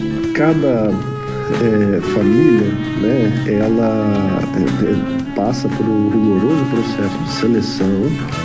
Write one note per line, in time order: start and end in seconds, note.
0.00 0.86 E4
0.89 1.98 G#4
1.99 2.19 F#4
2.19 2.62 F4
2.62 3.50 D#4
3.50 4.82 C#4
4.84 5.25 C4
5.25 8.32 C#4